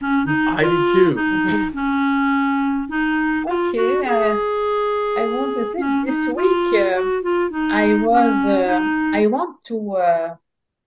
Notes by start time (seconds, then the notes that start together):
0.01 C#4
0.25 D#4
0.60 F4
1.13 D#4
1.73 C#4
2.88 D#4
3.46 F4
3.74 F#4
4.05 G#4
5.77 C#4
6.05 D#4
6.34 F4
6.93 F#4
7.22 F4
7.50 D#4
8.09 C#4
8.64 D#4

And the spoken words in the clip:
I do too. Mm-hmm. Okay. Uh, I want to say this week, uh, I was, uh, I want to, uh,